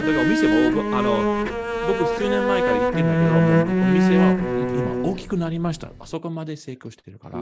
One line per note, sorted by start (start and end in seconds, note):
0.00 0.73 D#4
0.73 1.46 G#3
1.49 2.20 A#3
2.20 2.93 B3
2.93 3.66 E3
3.66 4.39 F#3
4.40 5.13 B2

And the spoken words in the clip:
だからお店も、ぼあの、僕数年前から行ってるんだけど、もうお店は今大きくなりました。あそこまで成功してるから。